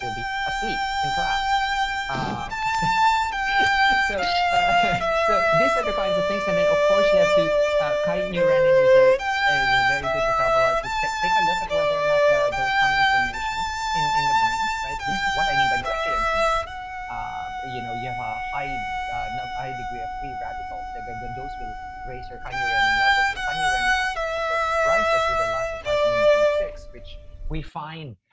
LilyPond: \new Staff \with { instrumentName = "violin" } { \time 4/4 \tempo 4 = 72 g''2. a''4 | g''4 f''4 e''4 d''4~ | d''2 c''4 g''4 | e''4 a''4 d''4 g''4 |
a''2 g''4 e''4 | fis''1~ | fis''2. g''4 | fis''4 e''2 d''4 | }